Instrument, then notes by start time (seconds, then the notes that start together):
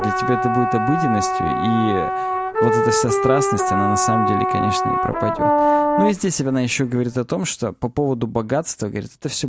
trombone
0.00 F#4
2.54 A4
3.06 G4
3.58 F#4
5.13 E4
5.37 D4